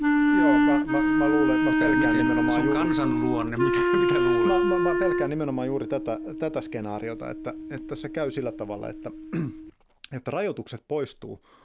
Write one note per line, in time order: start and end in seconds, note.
0.00 0.84 D4
0.84 3.49 D#4
3.56 5.29 F4
5.29 9.70 D#4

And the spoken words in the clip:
Joo, mä, mä, mä luulen, mä mitä, pelkään miten, nimenomaan juuri... kansanluonne, mitä, mitä luulet? Mä, mä, mä pelkään nimenomaan juuri tätä, tätä skenaariota, että, että se käy sillä tavalla, että, että rajoitukset poistuu,